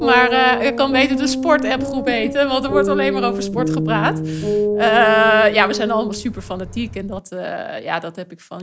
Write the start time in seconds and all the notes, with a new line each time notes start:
0.00 A#3
0.89 C4
1.78 C#4
2.69 G3
3.53 D#3
4.41 G#3